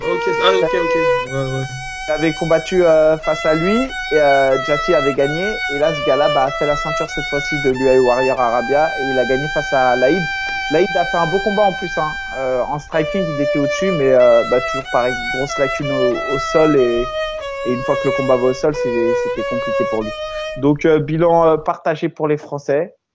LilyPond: \new Staff \with { instrumentName = "violin" } { \time 4/4 \tempo 4 = 93 ais'4 b'4 fis''2~ | fis''4 e''4 fis''4 e''4 | fis''4 d''4 e''4 fis''4 | a''4 g''2.~ |
g''1 | d''2 e''4 fis''4 | e''8 d''8 e''4 dis''4 cis''4~ | cis''4 b'4 cis''4 dis''4 | }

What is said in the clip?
Ah, ok, ah, ok, ok. Ouais, ouais. Il avait combattu euh, face à lui, et euh, Jati avait gagné. Et là, ce gars-là bah, a fait la ceinture cette fois-ci de l'UAE Warrior Arabia et il a gagné face à Laïd. Laïd a fait un beau combat en plus. Hein. Euh, en striking, il était au-dessus, mais euh, bah, toujours pareil, grosse lacune au, sol. Et, une fois que le combat va au sol, c'était compliqué pour lui. Donc, bilan partagé pour les Français,